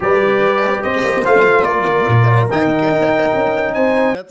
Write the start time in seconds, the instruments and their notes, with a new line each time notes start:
0.00 tuba G3, trombone G4, horn B4, trumpet D5
0.82 tuba C4, horn C5, trumpet D#5
1.03 tuba A#3
1.24 tuba A3, trombone F4, trumpet F5
1.63 tuba A#3, horn A#4, trumpet D5
2.07 tuba A#2
2.50 tuba D#3, trombone D#4, trumpet G5
2.90 tuba D#4
3.34 tuba C#4
3.73 tuba C4, horn C5, trumpet G#5